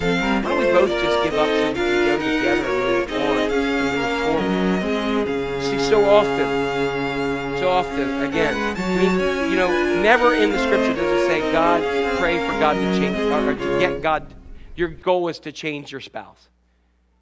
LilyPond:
<<
  \new Staff \with { instrumentName = "violin" } { \time 4/4 \tempo 4 = 137 f''4 c''4 d''4 dis''4 | f''4 fis''4 cis''4 dis''4 | f''2 dis''2 | f''1~ |
f''2. fis''4 | a''4 gis''2 fis''4 | f''8 dis''8 cis''4 dis''4 f''4~ | f''4 dis''2 cis''4 | }
  \new Staff \with { instrumentName = "violin" } { \time 4/4 a'8 ais'8 c''4 ais'4 a'4 | ais'2. gis'4~ | gis'4 ais'2 gis'4~ | gis'1~ |
gis'2. a'8 b'8 | cis''2 b'8 ais'4. | c''4 ais'4. gis'4. | ais'2 gis'8 fis'8 f'4 | }
  \new Staff \with { instrumentName = "viola" } { \time 4/4 c'4 f'2 dis'4 | f'4 dis'8 f'8 fis'8 f'8 dis'4 | cis'2. c'4 | cis'1~ |
cis'1 | fis'4. e'8 f'4 dis'4 | c'4 f'4 dis'4 cis'4~ | cis'2 c'4 gis4 | }
  \new Staff \with { instrumentName = "cello" } { \time 4/4 f8 g8 a4 ais4 c'4 | d'4 dis'4 ais4 c'4 | cis'4 ais4 fis4 gis4 | cis1~ |
cis2 cis'4 a8 gis8 | fis4 cis'4 d'4 dis'4 | a4 ais4 c'4 cis'8 c'8 | ais8 gis8 fis4 gis4 cis4 | }
>>